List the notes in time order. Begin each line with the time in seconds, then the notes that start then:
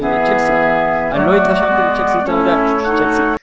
0.00 E3 B3 G#4 E5
1.12 F#3 A3 F#4 D5
1.68 G#3 B3
2.24 A3 C#4 E4 C#5
2.83 D#4 F#4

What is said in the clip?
צ'לסי אגב. אני לא התרשמתי מצ'לסי יותר מדי, אני חושב שצ'לסי